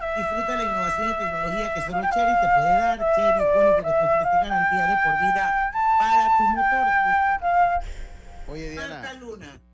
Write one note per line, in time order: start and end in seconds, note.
0.00 1.90 E5
1.91 2.02 F5
2.02 2.11 G5
2.11 2.95 F5
2.98 3.39 E5
3.39 3.81 D5
3.83 4.23 E5
4.23 4.44 F5
4.48 5.73 G5
5.73 6.56 A5
6.56 7.40 G5
7.40 7.82 F5